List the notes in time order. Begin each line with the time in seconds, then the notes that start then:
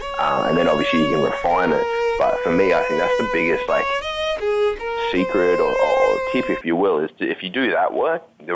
0.00 C#5
1.49 A#4
2.21 B4
3.68 C#5
4.01 D#5
4.40 G#4
4.79 A#4
5.15 C5